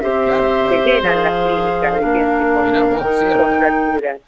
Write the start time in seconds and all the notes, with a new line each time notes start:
0.00 C4 G4 C5 E5
1.02 F3 G#4 F5
1.99 A#3 D4 A#4
2.98 D#3 D#4 G5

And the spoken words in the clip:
Claro, Se llenan las clínicas de gente con, Mirá vos, cierto. con fracturas.